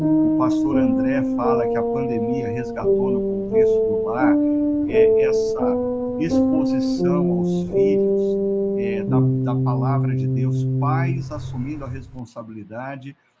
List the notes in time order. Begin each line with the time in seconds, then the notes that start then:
0.00 D#4
0.72 C4
1.41 A#3
2.82 G3
3.50 A3
4.18 D4
4.92 A3
5.59 B3
6.30 C4
6.97 F3
7.71 G3
9.07 C3